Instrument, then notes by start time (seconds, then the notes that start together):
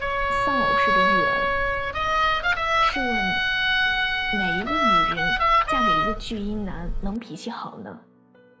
oboe
0.00 C#5
1.93 D#5
2.43 F5
2.55 E5
2.93 F#5
4.65 E5
5.16 F#5
5.39 E5
5.67 D#5